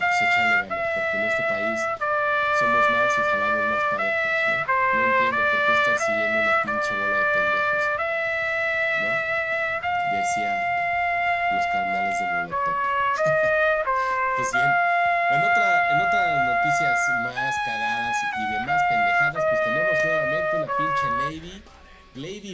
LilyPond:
\new Staff \with { instrumentName = "trumpet" } { \time 4/4 \tempo 4 = 90 f''4 e''2 d''4~ | d''2 e''4 c''4 | d''4 e''4 d''2 | e''2~ e''8. f''4~ f''16~ |
f''2~ f''8. cis''4 dis''16~ | dis''8. c''4 f''2~ f''16~ | f''2 gis''4. fis''8 | f''4 dis''2 cis''4 | }